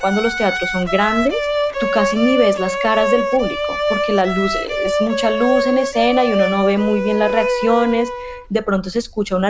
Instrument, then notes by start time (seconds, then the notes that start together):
violin
0.00 F#5
0.86 E5
1.30 D5
1.73 C#5
2.15 D5
2.56 C#5
3.38 D5
4.24 E5
4.68 D5
5.09 C#5
5.93 D5
6.76 B4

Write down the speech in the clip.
cuando los teatros son grandes, tú casi ni ves las caras del público, porque la luz es mucha luz en escena y uno no ve muy bien las reacciones, de pronto se escucha una